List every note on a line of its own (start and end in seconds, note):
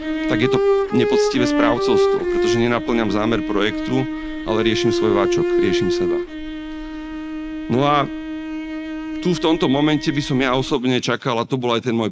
0.00 0.42 D#4
0.42 0.86 G4
0.89 1.34 G#4
1.35 1.75 D4
1.75 2.20 G4
2.20 2.65 F4
2.72 4.47 D#4
4.47 6.26 F4
6.26 10.74 D#4